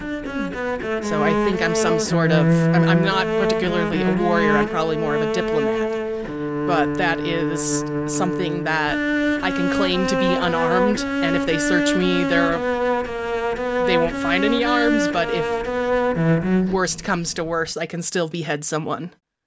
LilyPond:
\new Staff \with { instrumentName = "cello" } { \time 4/4 \tempo 4 = 115 d'8 cis'8 b8 a8 gis4 a4 | e2 a4 gis8 fis8 | gis4 a2. | d1~ |
d4 d'4 cis'4 c'4 | b4 cis'4 d'4 cis'4 | b4 ais4 b4 cis'4 | d'4 ais4 b4 e8 fis8 | }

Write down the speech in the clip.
Hmm. So I think I'm some sort of, I'm, I'm not particularly a warrior, I'm probably more of a diplomat. But that is something that I can claim to be unarmed, and if they search me, they're they won't find any arms, but if worst comes to worst, I can still behead someone.